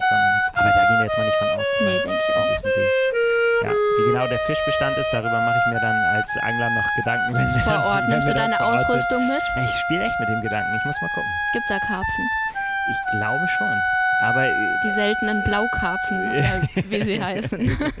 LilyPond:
\new Staff \with { instrumentName = "clarinet" } { \time 4/4 \tempo 4 = 115 fis''4 f''4 dis''4 cis''4 | dis''4 c''4 ais'4 gis'4 | dis''2 f''4 fis''4 | gis''4. fis''8 f''2~ |
f''1 | fis''4 gis''2 a''4 | g''4 fis''2.~ | fis''1 | }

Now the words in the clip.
sondern nichts. Aber da gehen wir jetzt mal nicht von aus. Ich nee, denke ich auch. Es ist ein See. Ja, wie genau der Fischbestand ist, darüber mache ich mir dann als Angler noch Gedanken. Wenn vor Ort, dann, nimmst du deine Ausrüstung mit? Ich spiele echt mit dem Gedanken, ich muss mal gucken. Gibt es da Karpfen? Ich glaube schon. Aber, äh, die seltenen Blaukarpfen, oder wie sie heißen.